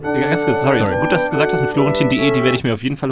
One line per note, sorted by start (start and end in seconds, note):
0.00 2.17 D4
0.00 0.43 D4
0.00 0.86 A4
0.00 0.89 F#5
0.43 0.86 C#4
0.86 1.29 B3
0.86 1.33 B4
0.86 1.31 G5
1.31 1.74 A3
1.31 1.74 F#4
1.31 1.74 F#5
1.74 2.16 G3
1.74 2.17 B4
1.74 2.60 E5
2.16 2.59 A3
2.16 2.60 C#4
2.16 2.38 A4
2.38 2.60 G4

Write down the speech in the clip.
äh, Ganz kurz, sorry. Sorry. Gut, dass du es gesagt hast mit florentin.de, die werde ich mir auf jeden Fall